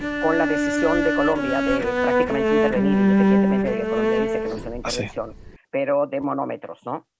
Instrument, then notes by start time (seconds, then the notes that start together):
cello
0.00 D4
1.36 C#4
1.83 B3
2.27 A3
2.74 G3
3.65 A3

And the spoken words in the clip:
con la decisión de Colombia de prácticamente intervenir, independientemente de que Colombia dice que no es una ah, intervención, pero de monómetros, ¿no?